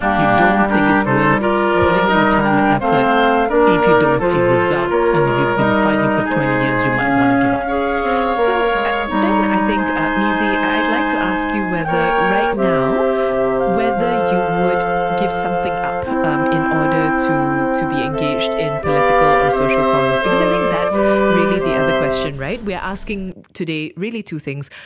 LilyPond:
<<
  \new Staff \with { instrumentName = "flute" } { \time 4/4 \tempo 4 = 86 g'4 ais'8 c''8 d''4 dis''8 g''8 | f''4 d''4 c''4 cis''4 | dis''4 c''4 f''2~ | f''4 ais''4 gis''2~ |
gis''4 g''4 e''4. f''8~ | f''2. g''4~ | g''2 e''4 f''4 | e''4 d''2 e''4 | }
  \new Staff \with { instrumentName = "oboe" } { \time 4/4 d'4 g'8 a'8 ais'2 | c''4 ais'4 a'4 ais'4~ | ais'4 gis'2 cis''4~ | cis''2 c''2~ |
c''4 cis''4 c''2~ | c''1~ | c''2. d''4 | c''2 b'4 c''4 | }
  \new Staff \with { instrumentName = "clarinet" } { \time 4/4 ais4 d'8 dis'8 f'4 dis'8 d'8 | c'4 d'8 dis'8 f'2 | dis'2 cis'4 gis'4 | ais'4 dis'2.~ |
dis'4 ais'4 g'2 | a'2. e'4~ | e'2 a'4 g'4~ | g'4 a'4 g'2 | }
  \new Staff \with { instrumentName = "bassoon" } { \time 4/4 g2~ g8 f8 g4 | a4 ais4 f4 ais8 gis8 | g4 gis4 cis'4. c'8 | ais8 gis8 g4 gis2~ |
gis4 ais4 c'4 c4 | f2. c'4~ | c'2. b4 | c'4 f4 g4 c4 | }
>>